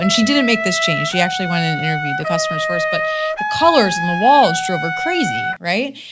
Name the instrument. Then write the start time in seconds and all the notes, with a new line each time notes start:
trumpet
0.00 E5
1.12 F#5
2.23 D#5
3.36 G#5
4.43 F#5